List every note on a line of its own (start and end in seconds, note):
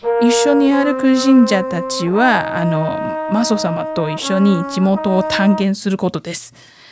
0.02 0.69 A#3
0.69 2.10 C4
2.14 4.21 D#4
4.21 4.92 C#4
4.94 5.65 D#4